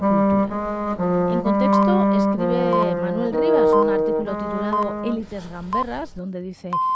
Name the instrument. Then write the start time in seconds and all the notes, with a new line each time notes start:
bassoon
0.00 G3
0.49 G#3
0.97 F3
1.43 G3
2.36 F3
3.30 D#3
4.24 G#3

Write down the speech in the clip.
cultura. En contexto, escribe Manuel Rivas un artículo titulado Élites Gamberras, donde dice,